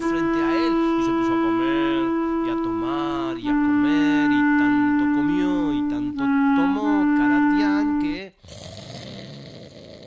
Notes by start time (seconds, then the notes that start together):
0.00 E4
3.41 D4
6.14 C#4
6.79 D4